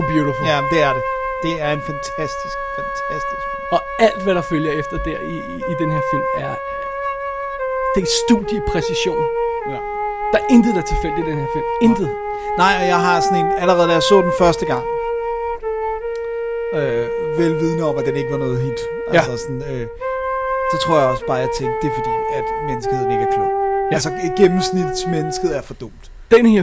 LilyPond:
\new Staff \with { instrumentName = "flute" } { \time 4/4 \tempo 4 = 75 c''2 cis''2~ | cis''2. c''4 | cis''4. c''8 ais'8 gis'8 ais'4 | gis'2 ais'4 gis'4 |
g'4 c''4 ais'4. a'8 | ais'1~ | ais'4 c''4. ais'8 a'4~ | a'8 g'4. fis'2 | }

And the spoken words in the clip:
beautiful. Ja, det er det. Det er en fantastisk, fantastisk film. Og alt, hvad der følger efter der i, i, i den her film, er, er- det er studiepræcision. Ja. Der er intet, der er tilfældigt i den her film. Intet. Nej, og jeg har sådan en, allerede da jeg så den første gang, øh, velvidende om, at den ikke var noget hit. Ja. Altså sådan, øh, så tror jeg også bare, at jeg tænkte, det er fordi, at menneskeheden ikke er klog. Ja. Ja. Altså gennemsnitsmennesket er for dumt. Den her